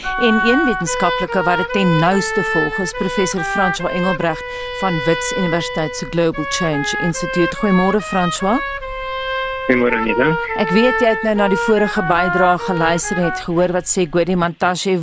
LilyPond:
\new Staff \with { instrumentName = "oboe" } { \time 4/4 \tempo 4 = 143 fis'2 b'4 ais'4 | b'4 a'2 b'4 | g'4 c''4 b'2~ | b'2. cis''4 |
gis'4 c''4 cis''4 dis''4 | cis''4 c''2~ c''8 a'8 | ais'4 a'2 ais'4 | gis'8 fis'8 f'4 ais'4 gis'8 fis'8 | }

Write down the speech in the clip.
en een wetenskaplike wat dit ten nouste volg is professor François Engelbrecht van Wits Universiteit se Global Change Institute. Goeiemôre François. Goeiemôre Anita. Ek weet jy het nou na die vorige bydrae geluister en het gehoor wat sê Gwedi Mantashe.